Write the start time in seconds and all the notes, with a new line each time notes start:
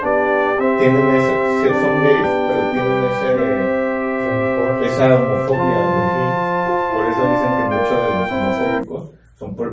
0.00 B3 D4 G4 D5
0.58 C4 E5
1.68 D4 D5
2.23 B3 G5
2.76 G3 G4 B4
3.32 C4 C5 E5
4.98 C3
5.51 F3 F4 A5
6.67 F4
6.90 E4
7.18 D4 D5
7.45 C4
7.70 A#3 G5
8.28 C4 E4 C5
8.57 A#4